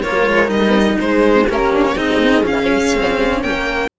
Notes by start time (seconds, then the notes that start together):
0.00 A#3 F4 A#4 C#5
0.27 G#3
0.46 G3 D#4 D#5
1.00 G#3 G#4 C5
1.45 A#3 C#4 G4
1.51 A#4
1.73 D4
1.85 C#5
1.94 C4 D#4 G#4 D#5
2.42 C#4 F5
2.94 C4
3.41 A#3 A#4 G5